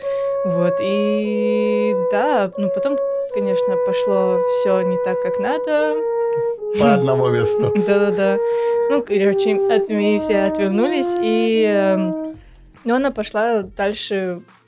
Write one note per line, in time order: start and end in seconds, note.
0.00 1.23 C#5
1.23 2.47 B4
2.51 3.30 C#5
3.30 5.76 B4
5.76 6.58 A#4
6.58 8.22 G#4
8.22 9.04 A#4
9.07 9.87 G4
9.87 10.68 D#4
10.68 11.50 F4
11.53 12.35 D#4